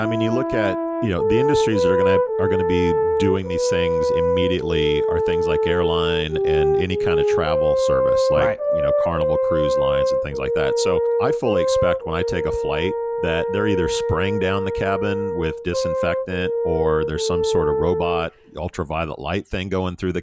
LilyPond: \new Staff \with { instrumentName = "horn" } { \time 4/4 \tempo 4 = 105 e'2 a'4 b'4 | a'2 b'2 | a'2. g'4 | gis'4 c''2 d''4 |
c''2 ais'2 | c''4 ais'2.~ | ais'2.~ ais'8 c''8~ | c''8 ais'4. a'2 | }